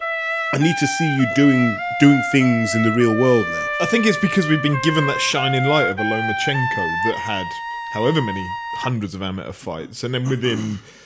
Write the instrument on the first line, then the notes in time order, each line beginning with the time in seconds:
trumpet
0.00 E5
0.60 G5
1.18 E5
1.78 F5
2.39 E5
2.99 D5
4.72 C5
5.34 F5
5.96 G5
6.53 A5
7.12 A#5